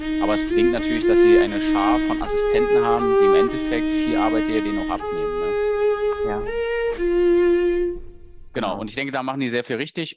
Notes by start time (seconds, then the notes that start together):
0.00 D#4
0.50 F4
0.78 D#4
1.02 F4
1.47 D#4
2.25 G#4
2.98 G4
3.48 D#4
4.99 G#4
6.46 A#4
6.97 F4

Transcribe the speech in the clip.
Aber es bedingt natürlich, dass sie eine Schar von Assistenten haben, die im Endeffekt viel Arbeit ja denen auch abnehmen. Ne? Ja, Genau. genau, und ich denke, da machen die sehr viel richtig.